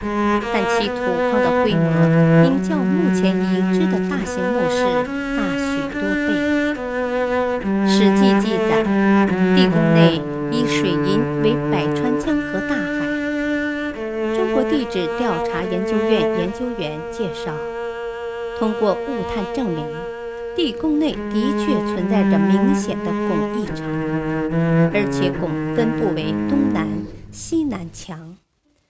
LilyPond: \new Staff \with { instrumentName = "cello" } { \time 4/4 \tempo 4 = 71 gis8 ais8 b4 e4 fis4~ | fis4 b4 cis'4 d'4 | b4 g4 a8 g8 fis8 e8 | d2~ d8 d'4.~ |
d'8 a4 ais4 a4 ais8~ | ais1~ | ais4 gis4 g4 gis4 | dis4 e8 cis8 dis4 gis,4 | }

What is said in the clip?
但其土矿的规模应较目前已知的大型墓室大许多倍。《史记》记载，地宫内以水银为百川江河大海。中国地质调查研究院研究员介绍，通过物探证明，地宫内的确存在着明显的汞异常，而且汞分布为东南、西南强。